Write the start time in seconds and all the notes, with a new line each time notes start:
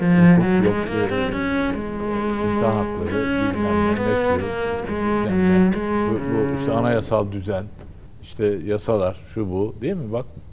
0.00 F3
0.41 F#3
0.67 G#3
0.87 A#3
1.09 C4
1.32 C#4
1.74 G#3
3.11 C#4
3.54 G#3
3.96 B3
4.39 A#3
4.88 G#3
5.28 F#3
5.74 G#3
6.16 C#3